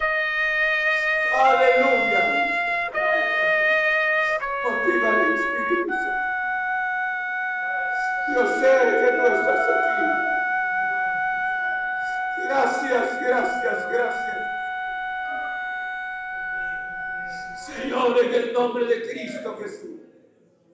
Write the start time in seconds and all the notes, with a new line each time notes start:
0.00 D#5
1.44 F5
2.93 D#5
4.40 C#5
5.87 F#5